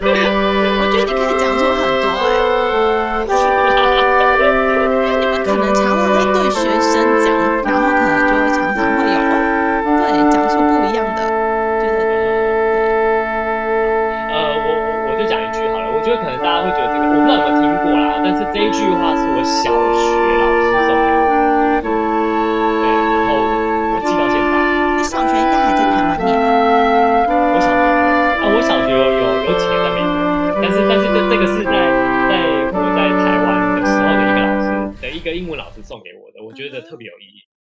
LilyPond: <<
  \new Staff \with { instrumentName = "flute" } { \time 4/4 \tempo 4 = 55 d''4 e''4 fis''4 g''8 fis''8 | e''4 d''4 c''4 g''4~ | g''4 fis''4 e''2~ | e''2. fis''4~ |
fis''4 a''2 g''4 | a''2. g''4 | f''2 e''4 d''4~ | d''4 c''4 d''4 b'4 | }
  \new Staff \with { instrumentName = "oboe" } { \time 4/4 b'4 c''2 d''4~ | d''8 c''8 b'4 a'4 g'4 | a'1~ | a'1~ |
a'2 d''2 | cis''2 d''4 b'4 | e''4 d''4. c''4. | b'4 g'4 a'4 g'4 | }
  \new Staff \with { instrumentName = "clarinet" } { \time 4/4 g'2 a'4 g'4~ | g'4. fis'8 e'4 d'4 | e'4 d'4 cis'2~ | cis'2. d'4~ |
d'4 e'4 f'4 e'8 d'8 | e'2 f'4 e'8 d'8 | c'4 d'4 e'8 g'8 a'8 d'8 | g'8 f'8 e'4 d'2 | }
  \new Staff \with { instrumentName = "bassoon" } { \time 4/4 g4 c'4 b8 a8 b4 | c'4 g4 a4 b4 | cis'4 d'4 a2~ | a2. d'4~ |
d'4 cis'4 ais2 | a2 d'4 e'4 | a4 b4 c'4 f4 | g4 c4 fis4 g4 | }
>>